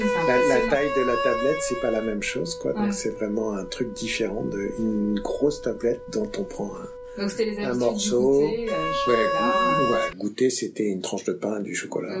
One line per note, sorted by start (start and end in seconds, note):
0.00 0.70 B4
0.74 2.17 C#5
2.17 8.67 B4
8.67 10.11 C#5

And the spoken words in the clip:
la, taille de la tablette, c'est pas la même chose quoi. Donc c'est vraiment un truc différent de une grosse tablette dont on prend un, Donc c'était les un morceau. goûter, euh, chocolat. Ouais, ouais, goûter c'était une tranche de pain, du chocolat.